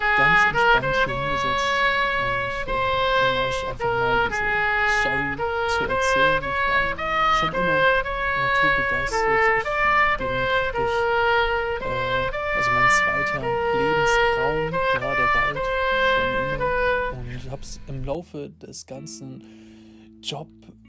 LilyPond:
\new Staff \with { instrumentName = "oboe" } { \time 4/4 \tempo 4 = 112 gis'4 ais'8 c''8 cis''2~ | cis''4 c''2 ais'4 | gis'2 ais'4 c''4 | cis''4 dis''4 c''4 cis''4~ |
cis''4 a'4 d''4 c''4 | ais'2 c''4 d''4~ | d''4 ais'2~ ais'8 c''8 | d''4 c''2 b'4 | }